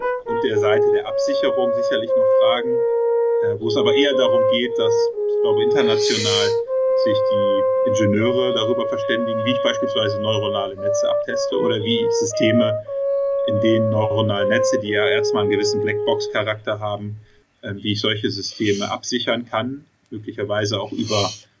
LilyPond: \new Staff \with { instrumentName = "horn" } { \time 4/4 \tempo 4 = 117 b'8 ais'8 gis'4 cis''2 | c''4 ais'2 gis'4 | c''4 ais'4 gis'2 | ais'4 c''2. |
cis''1~ | cis''4 d''4 cis''8 b'8 ais'4 | dis''4 cis''2. | c''4 gis'2. | }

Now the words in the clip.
und der Seite der Absicherung sicherlich noch Fragen, äh, wo es aber eher darum geht, dass, ich glaube, international sich die Ingenieure darüber verständigen, wie ich beispielsweise neuronale Netze abteste oder wie ich Systeme, in denen neuronale Netze, die ja erstmal einen gewissen Blackbox-Charakter haben, äh, wie ich solche Systeme absichern kann, möglicherweise auch über